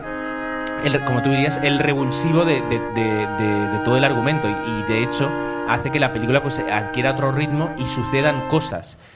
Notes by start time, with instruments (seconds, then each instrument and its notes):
0.00 bassoon C4, clarinet D#4, oboe G#4, flute D#5
0.98 bassoon C#4, clarinet C#4, flute F5
1.45 clarinet D#4, flute F#5
1.94 bassoon D4, clarinet F4, oboe A#4, flute G#5
2.92 clarinet D#4, bassoon D#4, flute G5
4.62 flute G#5
4.87 bassoon D4, clarinet F4
5.85 clarinet D#4, bassoon D#4, flute G5
7.31 bassoon D4
7.76 bassoon C4, oboe C5, flute A5